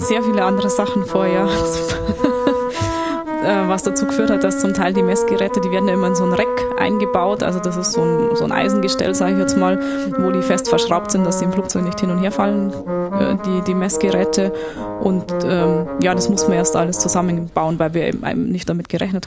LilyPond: \new Staff \with { instrumentName = "bassoon" } { \time 4/4 \tempo 4 = 110 b2 e2 | b4 e'4 dis'4 cis'4~ | cis'4 ais4 b2~ | b4. gis4 ais4 c'8~ |
c'8 cis'2 c'4 ais8 | gis8 fis4 gis4 cis4 f8 | g8 gis4 dis4. gis,4 | f8 dis8 cis8 ais,8 dis4 gis,4 | }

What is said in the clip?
sehr viele andere Sachen vor, ja. Äh, Was dazu geführt hat, dass zum Teil die Messgeräte, die werden ja immer in so ein Rack eingebaut. Also das ist so ein, so ein Eisengestell, sage ich jetzt mal, wo die fest verschraubt sind, dass sie im Flugzeug nicht hin und her fallen, äh, die, die Messgeräte. Und ähm, ja, das mussten wir erst alles zusammenbauen, weil wir eben nicht damit gerechnet